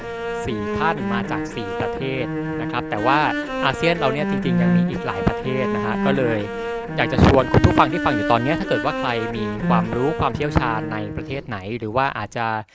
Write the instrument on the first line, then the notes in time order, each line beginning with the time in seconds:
cello
0.00 A#3
0.48 G#3
0.99 G3
1.26 D#3
1.52 A#3
1.99 D#3
2.97 D#4
3.22 D4
3.46 C4
3.70 A#3
3.96 A3
4.17 G3
4.43 F3
4.95 A#3
5.44 G#3
5.91 G3
6.17 D#3
6.40 A#3
6.88 D#3
7.42 D#4
7.90 D4
8.37 D#4
8.64 D4
8.87 C4
9.09 A#3
9.34 G#3
9.61 F3
9.85 A#3
10.35 D#3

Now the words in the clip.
4 ท่านมาจาก 4 ประเทศ นะครับ แต่ว่าอาเซียนเราเนี่ยจริง ๆ ยังมีอีกหลายประเทศนะฮะก็เลยอยากจะชวนคุณผู้ฟังที่ฟังอยู่ตอนนี้ ถ้าเกิดว่าใครมีความรู้ความเชี่ยวชาญในประเทศไหน หรือว่าอาจจะ